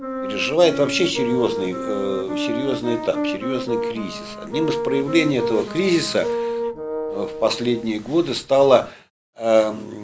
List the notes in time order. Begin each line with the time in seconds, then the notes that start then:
0.00 C4
0.56 C#4
1.13 A#3
1.69 C4
2.26 D4
2.82 D#4
3.12 D4
3.39 C4
3.66 A#3
3.94 G#3
4.50 A#3
5.05 C4
5.37 A#3
5.64 G#3
6.20 A#3
6.74 D#3